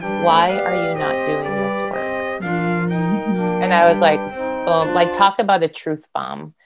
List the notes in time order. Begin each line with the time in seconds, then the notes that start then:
0.00 G3 D4 B4 G5
0.26 A3 C5
0.47 B3 G4 D5 F5
0.95 C4 C5 D#5
1.44 G3 B4 D5
1.90 C4 C5 D#5
2.41 D4 F4 A#4 F5
2.87 D#4 G5
3.35 A#3 D4
3.83 G3 B4
4.30 C4 D#4 C5
4.80 D4 F4 A5